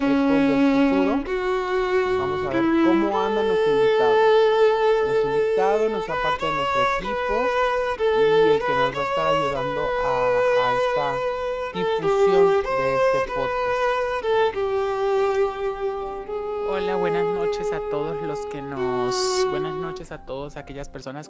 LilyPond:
\new Staff \with { instrumentName = "violin" } { \time 4/4 \tempo 4 = 96 cis'2 fis'2 | e'4 a'2.~ | a'4.~ a'16 b'8 cis''4 b'8.~ | b'8. a'4 b'8 cis''4 b'8.~ |
b'2~ b'8. a'8 g'8.~ | g'16 c''4 b'4. a'8 g'8.~ | g'2 gis'2~ | gis'2 fis'2 | }